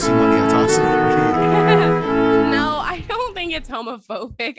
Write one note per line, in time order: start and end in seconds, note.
0.00 0.68 A2
0.00 0.67 C#4
0.00 0.67 E4
0.00 1.34 A4
0.67 1.34 D#3
0.67 2.03 B3
0.67 1.32 F#4
1.32 2.02 E3
1.32 2.67 E4
1.32 2.02 G#4
2.02 2.71 A2
2.02 2.70 C#4
2.02 2.69 A4